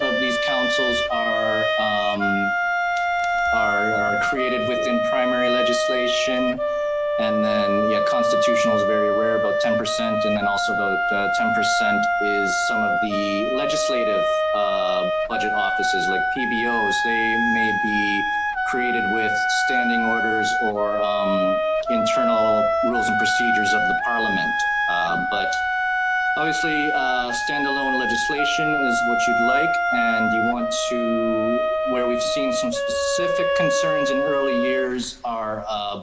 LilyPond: \new Staff \with { instrumentName = "clarinet" } { \time 4/4 \tempo 4 = 55 d''4 dis''4 f''2 | dis''2 d''2~ | d''4 dis''8 f''2~ f''8 | dis''2 fis''4 gis''4~ |
gis''4 fis''2 dis''4 | e''4 fis''4 gis''4 fis''4~ | fis''4 gis''4 f''2 | dis''2 cis''2 | }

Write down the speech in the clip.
of these councils are, um, are, are created within primary legislation. And then, yeah, constitutional is very rare, about 10%. And then also about uh, 10% is some of the legislative uh, budget offices like PBOs. They may be created with standing orders or um, internal rules and procedures of the parliament. Uh, but Obviously, uh, standalone legislation is what you'd like, and you want to, where we've seen some specific concerns in early years are uh,